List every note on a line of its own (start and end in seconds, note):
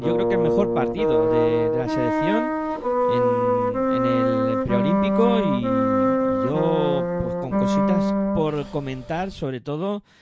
0.00 0.94 A#2
0.96 1.85 D#3
1.85 2.78 D#4
2.82 3.72 B3
3.72 4.66 C4
4.67 5.61 G3
5.61 6.52 C4
6.52 7.46 F3
7.50 8.44 G3